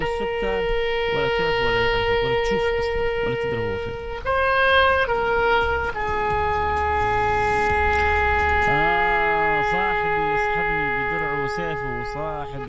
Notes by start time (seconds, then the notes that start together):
0.00 A#4
4.24 C5
5.07 A#4
5.94 G#4